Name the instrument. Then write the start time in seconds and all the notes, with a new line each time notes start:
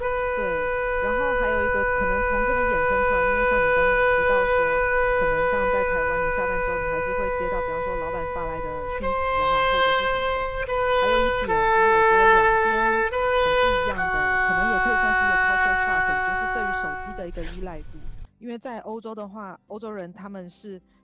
oboe
0.00 B4
9.02 C5
10.67 B4
11.47 A4
13.11 B4
13.97 F#4